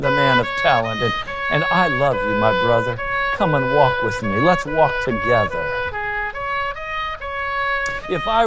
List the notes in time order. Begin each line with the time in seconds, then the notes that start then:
0.02 B4
0.42 C#5
0.83 D#5
1.26 C#5
2.11 B4
2.97 C#5
3.38 B4
4.22 C#5
4.66 B4
5.09 C#5
5.49 B4
5.92 G#4
6.33 C#5
6.75 D#5
7.20 C#5
8.02 D#5